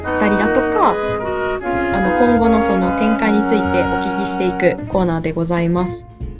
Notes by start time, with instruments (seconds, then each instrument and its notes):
0.00 bassoon B3, clarinet D#4, oboe F#4, flute D#5
0.42 bassoon A#3
0.81 bassoon G#3, clarinet G#4, oboe B4
1.18 clarinet F#4, oboe A#4
1.59 bassoon C#4, clarinet F4, oboe G#4, flute F5
2.00 bassoon B3, clarinet D#4
2.38 bassoon A#3, clarinet C#4, oboe C#5
2.80 bassoon G#3, oboe B4
3.19 bassoon F#3, oboe A#4, flute F#5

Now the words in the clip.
たりだとかあの今後のその展開についてお聞きしていくコーナーでございます。